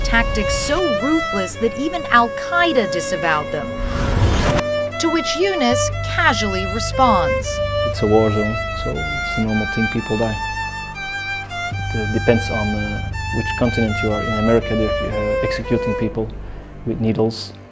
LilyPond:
\new Staff \with { instrumentName = "violin" } { \time 4/4 \tempo 4 = 119 cis''4. d''8 e''4 cis''4~ | cis''1~ | cis''8. d''4 e''4 d''4 e''16~ | e''4.~ e''16 c''4 d''4 e''16~ |
e''4.~ e''16 f''4 g''4 a''16~ | a''4.~ a''16 g''4 f''8 g''8.~ | g''2 a''4 g''8 f''8 | e''4 d''4 c''4 b'4 | }